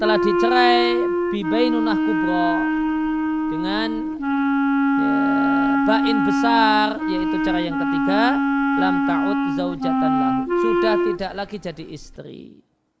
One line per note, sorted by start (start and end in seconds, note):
0.00 1.39 F4
1.39 4.18 D#4
4.18 6.96 C#4
6.96 7.66 D#4
7.67 9.76 C#4
9.77 10.46 C4
10.46 11.16 F4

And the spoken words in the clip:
telah dicerai bibainunah kubro dengan ya, bain besar yaitu cara yang ketiga lam ta'ud zaujatan lahu. Sudah tidak lagi jadi istri.